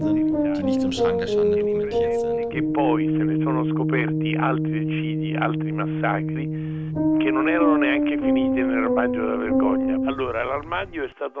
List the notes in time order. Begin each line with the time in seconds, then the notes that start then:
0.00 D#4
0.32 D4
0.61 C4
0.97 A#3
1.26 G#3
1.91 A#3
2.52 D#3
6.95 D#4
7.58 D4
8.21 C4
8.83 B3
9.48 C4